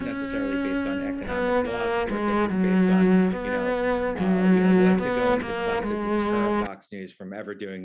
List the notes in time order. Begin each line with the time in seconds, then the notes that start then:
0.00 C#4
1.27 B3
1.65 A#3
2.09 G#3
2.49 F#3
3.32 B3
4.18 F#3
4.98 B3
5.41 A#3
5.82 G#3